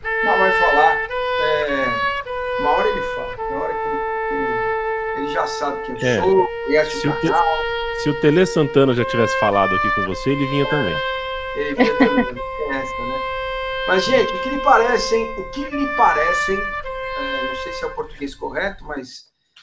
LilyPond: \new Staff \with { instrumentName = "oboe" } { \time 4/4 \tempo 4 = 107 a'2 b'4 cis''4 | b'2 a'2~ | a'2. ais'4~ | ais'1 |
c''4 d''4 c''2~ | c''4 b'4 c''2~ | c''1 | d''2 c''2 | }